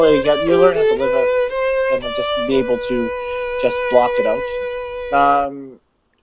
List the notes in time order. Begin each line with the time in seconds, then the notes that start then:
0.00 C5
0.24 D5
0.49 G4
0.74 A4
0.99 B4
1.49 C5
2.01 D5
2.50 B4